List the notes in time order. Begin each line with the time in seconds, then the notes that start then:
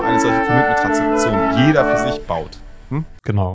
0.00 C#4 E4 A4 A5
0.27 G5
0.45 D4 F#5
0.86 A3 E5
1.11 B4
1.29 A2 C#4 A4
1.55 G4
1.73 D3 A3 F#4 D5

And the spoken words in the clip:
eine solche Commitment-Transaktion, jeder für sich baut. Hm? Genau,